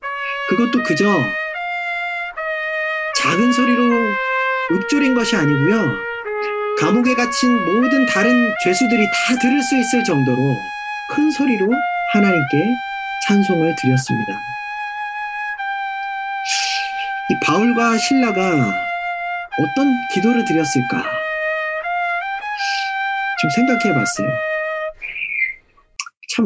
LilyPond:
\new Staff \with { instrumentName = "trumpet" } { \time 4/4 \tempo 4 = 77 cis''4 dis''4 f''4 dis''4 | cis''4 c''4 ais'2 | gis'4 cis''4 dis''4 f''4 | g''4 gis''2 f''4 |
g''2 gis''2 | g''2. f''4~ | f''4 g''2 dis''4 | f''8 g''16 gis''16 g''4 f''4 dis''4 | }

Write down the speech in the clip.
그것도 그저 작은 소리로 읊조린 것이 아니고요. 감옥에 갇힌 모든 다른 죄수들이 다 들을 수 있을 정도로 큰 소리로 하나님께 찬송을 드렸습니다. 이 바울과 신라가 어떤 기도를 드렸을까? 좀 생각해 봤어요. 참